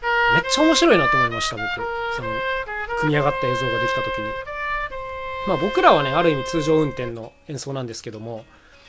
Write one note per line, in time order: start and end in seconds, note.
0.02 0.43 A#4
0.43 0.87 C5
0.90 1.30 D5
1.30 1.52 D#5
1.57 1.78 F5
1.78 2.21 A#4
2.21 2.66 C5
2.66 2.87 G#4
2.87 3.10 A#4
3.12 4.45 C5
4.45 4.90 D5
4.90 7.12 C5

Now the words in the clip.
めっちゃ面白いなと思いました僕。その組み上がった映像ができた時に。まあ僕らはねある意味通常運転の演奏なんですけども